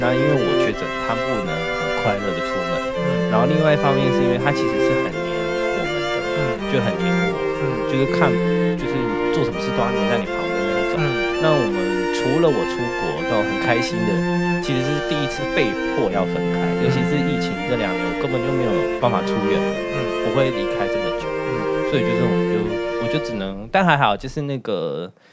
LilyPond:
<<
  \new Staff \with { instrumentName = "violin" } { \time 4/4 \tempo 4 = 82 c''8 d''8 e''4 f''4 e''4 | d''2 c''4 f''4~ | f''4 dis''8 f''8 c''2 | ais'4 dis''4 f''4 g''8 a''8 |
ais''4 a''4 g''4 a''4 | g''2 f''2~ | f''2 dis''2 | d''4 c''2 d''4 | }
  \new Staff \with { instrumentName = "violin" } { \time 4/4 g'4 c''4 d''4 c''4~ | c''4 b'4 g'4 c''4 | d''8 c''8 ais'2 a'4 | f'4 ais'4 c''4 d''4 |
ais'4 c''2. | d''4 c''8 ais'8 a'2 | ais'4 c''4 ais'4 c''4~ | c''8 ais'4. a'4 ais'4 | }
  \new Staff \with { instrumentName = "viola" } { \time 4/4 e'8 f'8 g'2. | a'4 g'8 f'8 e'4 f'4~ | f'4 g'2 f'8 dis'8 | d'4 g'4 f'2~ |
f'2 e'4 f'4~ | f'4 e'4 c'2 | d'4 f'4 g'4 f'4~ | f'4 g'4 f'2 | }
  \new Staff \with { instrumentName = "cello" } { \time 4/4 c4 c'4 b4 c'4 | f4 g4 c4 a4 | ais8 a8 g8 f8 dis4 f4 | ais,4 g4 a4 ais8 c'8 |
d'4 c'8 ais8 c'4 f4 | ais4 c'4 f2 | ais4 a4 g4 a4 | ais4 dis4 f4 ais4 | }
>>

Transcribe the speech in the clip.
那因为我确诊，他不能很快乐的出门。嗯。然后另外一方面是因为他其实是很黏我们的。嗯。就很黏我。嗯。就是看，就是做什么事都要黏在你旁边那一种。嗯。那我们除了我出国，到很开心的。其实是第一次被迫要分开，尤其是疫情这两年，我根本就没有办法出远门，嗯，不会离开这么久，嗯，所以就是我们就我就只能，但还好，就是那个